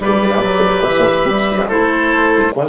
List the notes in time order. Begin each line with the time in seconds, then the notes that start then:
0.00 G3 G4 B4 D5
0.42 F#3
0.83 E3 E5
1.28 G3
1.68 A3 E4 A4 C5